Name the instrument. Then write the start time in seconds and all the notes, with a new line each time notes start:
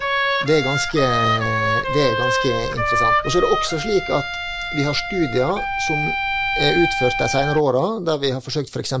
oboe
0.00 C#5
0.45 F5
0.95 D#5
1.40 C#5
1.83 C5
2.77 D5
3.22 D#5
3.68 F5
5.55 G5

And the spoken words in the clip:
Det er ganske, det er ganske interessant. Og så er det også slik at vi har studier som er utført de senere åra, der vi har forsøkt f.eks.